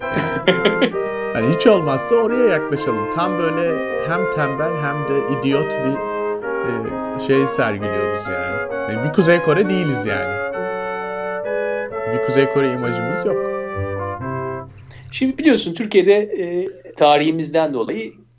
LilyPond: <<
  \new Staff \with { instrumentName = "trumpet" } { \time 4/4 \tempo 4 = 131 g''4 f''4 dis''2 | d''4 ais'4 c''4 d''4 | dis''4 f''8 dis''8 d''2 | dis''4 c''4 ais'4 gis'4 |
cis''4 dis''4 f''4 fis''4 | gis''4 fis''4 f''4 fis''4~ | fis''4 gis''4 e''2 | f''4 d''2 c''4 | }
  \new Staff \with { instrumentName = "horn" } { \time 4/4 c''8 ais'8 a'4 ais'4 c''4 | ais'2 a'4 b'4 | c''2 ais'2~ | ais'4 gis'4 g'4 gis'4 |
ais'4 c''4 cis''2 | b'4 a'8 b'8 cis''2 | d''2 cis''2 | c''2 b'4 g'4 | }
  \new Staff \with { instrumentName = "trombone" } { \time 4/4 e'4 c'4 g'4 f'4~ | f'4 g'4 f'2 | g'4 f'2. | dis'2 cis'4 dis'4 |
f'8 cis'8 gis'2 cis'8 dis'8 | f'4 fis'4 gis'4 a'4~ | a'4 b'4 a'2~ | a'4 g'4. f'8 e'4 | }
  \new Staff \with { instrumentName = "tuba" } { \time 4/4 c'4 f4 g4 a4 | ais4 dis'2 d'4 | c'8 ais8 a4 ais4 gis4 | g4 gis4 ais4 c'4 |
ais4 gis4 cis'8 b8 ais8 b8 | cis'4 d'4 cis'4 fis4~ | fis4 gis4 a2 | f4 g4 g,4 c4 | }
>>